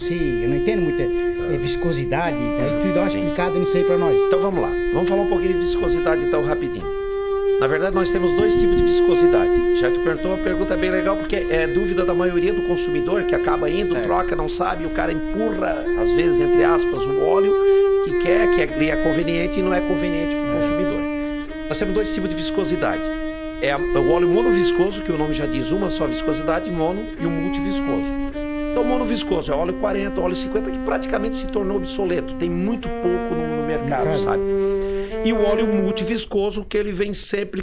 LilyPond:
\new Staff \with { instrumentName = "viola" } { \time 4/4 \tempo 4 = 53 f'2 d'4 g'4 | f'2 g'4 f'4~ | f'4 dis'4 f'2~ | f'4 dis'4 f'4 g'4 |
f'8 dis'8 d'2 dis'4~ | dis'4 f'4 dis'2 | cis'4 d'4 c'2~ | c'4 ais4 g4 a4 | }